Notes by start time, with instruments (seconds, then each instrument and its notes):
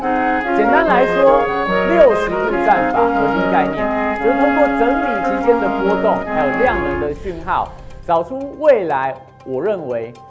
0.00 bassoon C4, clarinet D#4, oboe G#4, flute F#5
0.42 bassoon C#4, clarinet F4, flute F5
0.62 clarinet F#4, oboe A#4
0.84 bassoon F#3, clarinet G#4, oboe C5, flute D#5
1.05 bassoon F3
1.25 bassoon D#3, oboe C#5, flute F5
1.45 bassoon C#3, flute F#5
1.66 bassoon F#3, clarinet A#4, flute D#5
2.06 bassoon G#3, clarinet G#4, oboe C5
2.31 clarinet F#4, oboe A#4
2.47 bassoon C#4, clarinet F4, oboe G#4, flute F5
2.72 bassoon C4, clarinet D#4
2.93 bassoon A#3, clarinet C#4, oboe A#4
3.13 bassoon G#3
3.33 bassoon F#3, flute D#5
3.76 bassoon G#3, clarinet C4, oboe G#4
4.18 bassoon C#3, clarinet C#4, flute F5
4.99 bassoon C#4
5.22 bassoon C4
5.42 bassoon A#3, oboe A#4
5.63 bassoon G#3
5.83 bassoon F#3, flute D#5
6.24 bassoon G#3, clarinet C4, oboe G#4
6.49 flute C#5
6.67 bassoon C#3, clarinet F4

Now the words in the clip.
简单来说，六十度战法核心概念就是透过整理期间的波动，还有量能的讯号，找出未来我认为